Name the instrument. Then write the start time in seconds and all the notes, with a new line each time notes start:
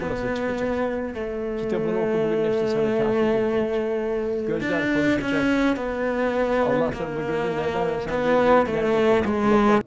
cello
0.00 B3
1.14 A3
4.60 D4
5.21 C#4
5.76 B3
6.92 A#3
8.09 B3
8.66 A3
9.25 G#3